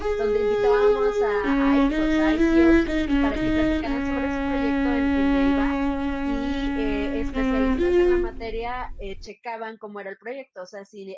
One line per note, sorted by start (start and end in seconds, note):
0.00 1.44 G#4
1.44 1.90 C#4
1.90 2.37 D#4
2.37 2.85 E4
2.87 3.08 D#4
3.08 3.32 C#4
3.34 3.82 D#4
3.85 7.33 C#4
7.33 7.78 C4
7.78 8.26 F4